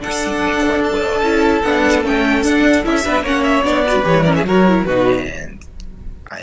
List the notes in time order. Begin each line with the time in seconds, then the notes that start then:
0.00 D4 A4 F#5
0.83 A5
1.21 C#4 E4
1.62 B3 D4 F#5
2.03 A3 C#4 G5
2.42 D4 F#5
2.83 C#4 E4 E5
3.04 B3 D4 B4
3.22 A#3 C#4 C#5 F#5
3.43 E5
3.64 B3 D4 D5
3.85 F#4 B4
4.02 E3 G4 C#5
4.23 C#4 A#4 D5
4.34 G#4 E5
4.42 F#3 F#4 A#4 C#5
4.67 E4
4.84 B2 D#4 F#4 B4